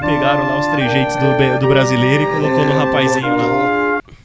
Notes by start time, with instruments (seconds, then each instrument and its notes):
0.00 tuba D4, trombone F4, horn D5, trumpet A5
0.80 tuba A#3, trombone D4, trumpet G5
1.20 tuba A3
1.62 tuba G3, trombone G4, trumpet A#5
2.41 tuba C4, horn C5, trumpet A5
3.21 tuba D4, trombone F4, horn A#4, trumpet F5
3.60 horn G#4